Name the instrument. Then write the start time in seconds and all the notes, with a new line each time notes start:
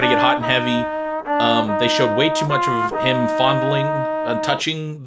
trombone
0.00 D4
0.40 D#4
1.25 D4
1.67 D#4
2.49 F4
2.93 D#4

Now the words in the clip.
to get hot and heavy. Um they showed way too much of him fondling and touching